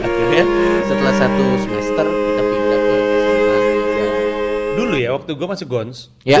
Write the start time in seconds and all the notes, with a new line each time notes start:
0.00 A#3 F4 A#4 C#5
0.42 G#3
0.82 G3 D#4
1.67 G#3 G#4 C5